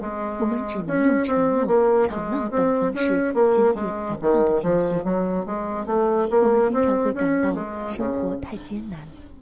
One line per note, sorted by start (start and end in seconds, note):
0.00 0.84 G#3
0.87 1.26 C#4
1.26 1.67 C4
1.67 2.09 A#3
2.09 2.50 G#3
2.50 2.92 C4
2.94 3.34 C#4
3.34 3.74 A#3
3.74 4.16 G#3
4.21 4.62 D#3
4.62 5.04 F3
5.04 5.45 F#3
5.45 5.86 G#3
5.86 6.28 A3
6.30 6.72 A#3
6.72 7.14 C4
7.14 7.54 C#4
7.54 7.96 G#3
7.98 8.40 C#3